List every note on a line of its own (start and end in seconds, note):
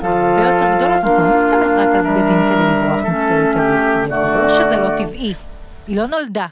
0.00 1.03 F3
0.00 1.02 F4
0.00 1.01 A4
0.00 2.03 F5
1.01 2.04 A#3
1.01 3.06 D4
1.01 2.03 F4
2.03 3.06 G3
2.03 3.03 A#4
2.03 4.06 E5
3.03 4.08 A3
3.03 4.08 C#4
3.03 3.54 A4
3.56 4.07 G4
4.08 5.12 D3
4.08 5.10 A3
4.08 5.11 F#4
4.08 5.10 D5